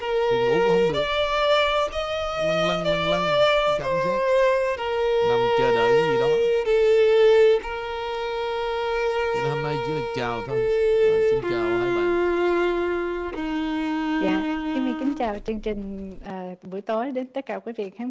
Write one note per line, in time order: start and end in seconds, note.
0.00 0.93 A#4
0.93 1.88 D5
1.92 2.84 D#5
2.84 3.79 D5
3.82 4.77 C5
4.77 6.65 A#4
6.65 7.60 A4
7.62 10.48 A#4
10.48 11.42 A4
11.42 13.33 F4
13.34 15.24 D#4